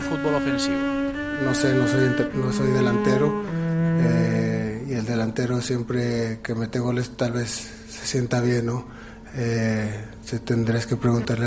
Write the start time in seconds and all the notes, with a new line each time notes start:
0.00 C#4
1.14 D4
2.32 G#3
3.48 E3
4.62 A3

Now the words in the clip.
fútbol ofensivo. No sé, no soy, no soy delantero eh, y el delantero siempre que mete goles tal vez se sienta bien, ¿no? Eh, se tendrás que preguntarle